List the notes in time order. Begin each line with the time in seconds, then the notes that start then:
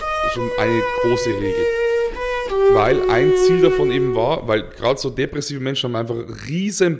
0.00 D#5
0.35 B4
1.41 A#4
2.14 B4
2.48 G4
2.85 F#4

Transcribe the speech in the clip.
schon eine große Regel. Weil ein Ziel davon eben war, weil gerade so depressive Menschen haben einfach ein riesen